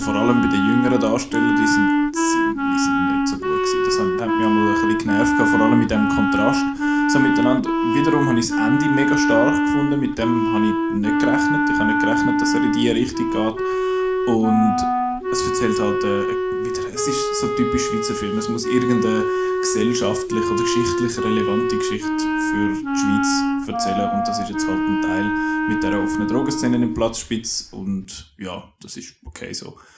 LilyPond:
\new Staff \with { instrumentName = "clarinet" } { \time 4/4 \tempo 4 = 71 cis'4. d'4 e'8 cis'4 | fis'4 e'4 d'4 cis'4 | d'4 e'4 d'2 | e'4 d'2~ d'8 e'8 |
fis'4 b4 fis'2 | gis'2 fis'2 | f'4 fis'4 dis'4 cis'4 | ais4 dis'2. | }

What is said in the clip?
Vor allem bei den jüngeren Darstellern, die sind, die sind nicht so gut gewesen. Das hat, hat mich einmal ein bisschen genervt, gehabt, vor allem mit dem Kontrast. So miteinander. Wiederum habe ich das Ende mega stark gefunden. Mit dem habe ich nicht gerechnet. Ich habe nicht gerechnet, dass er in diese Richtung geht. Und es erzählt halt äh, wieder, es ist so typisch Schweizer Film. Es muss irgendeine gesellschaftlich oder geschichtlich relevante Geschichte für die Schweiz erzählen und das ist jetzt halt ein Teil mit der offenen Drogenszene im Platzspitz und ja, das ist okay so.